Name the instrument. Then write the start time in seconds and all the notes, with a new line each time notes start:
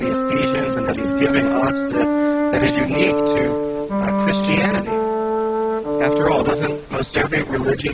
bassoon
0.00 C4
0.95 C#4
1.91 D4
2.89 D3
3.89 G3
4.85 A3
5.82 D3